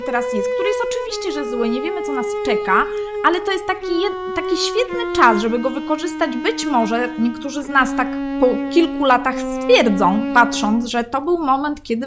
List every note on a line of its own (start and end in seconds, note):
0.00 1.08 B4
1.08 3.81 G#4
3.81 4.88 F#4
4.88 5.43 F4
5.46 7.64 D#4
7.65 9.28 C#4
9.28 9.80 C4
9.80 10.89 C#4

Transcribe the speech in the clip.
teraz jest, który jest oczywiście, że zły, nie wiemy, co nas czeka, ale to jest taki, taki świetny czas, żeby go wykorzystać. Być może niektórzy z nas tak po kilku latach stwierdzą, patrząc, że to był moment, kiedy